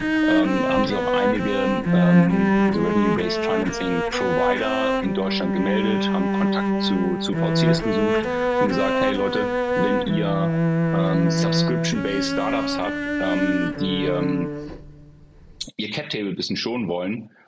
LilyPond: \new Staff \with { instrumentName = "cello" } { \time 4/4 \tempo 4 = 131 dis'4 c'4 b4 c'4 | f4 g4 gis4 a4 | ais4 b4 c'4 g4~ | g1 |
e4 a4 b4 c'4 | b2 e2~ | e2 cis'2 | d'2 d2 | }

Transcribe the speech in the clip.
Ähm, haben sich auch einige also Revenue-Based Financing Provider in Deutschland gemeldet, haben Kontakt zu, zu VCs gesucht und gesagt, hey Leute, wenn ihr Subscription-Based Startups habt, die ihr Cap-Table ein bisschen schonen wollen,